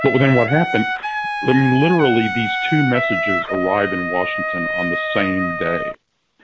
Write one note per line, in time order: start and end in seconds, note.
0.00 0.48 E5
0.48 0.97 F#5
1.02 1.99 G#5
1.99 2.94 F#5
2.94 3.43 E5
3.47 5.93 D#5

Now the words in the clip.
But then what happened? I mean, literally, these two messages arrive in Washington on the same day.